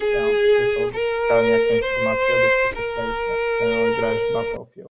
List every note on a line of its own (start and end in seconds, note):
0.00 0.90 G#4
0.93 1.81 A#4
1.81 2.72 C5
2.74 4.56 A#4